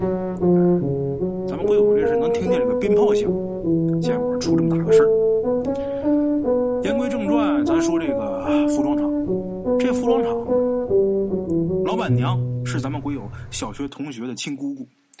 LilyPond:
\new Staff \with { instrumentName = "tuba" } { \time 4/4 \tempo 4 = 149 fis4 f4 cis4 fis4 | gis4 ais4 b4 gis4 | fis4 e4 b4 e4 | a4. b8 cis'4 d'4 |
b4 cis'4 d'4 e'4 | cis'4 d'2 fis4 | b4 ais4 b4 g4 | fis8 e8 fis4 b,2 | }